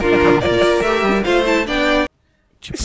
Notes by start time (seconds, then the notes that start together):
0.00 A#2 D4 F4 A#4
0.40 A#3 F4 A#4 D5
0.81 A3 G4 E5
1.02 G3
1.23 A3 F4 C5 F5
1.45 E4 A5
1.65 B3 D4 D5 G5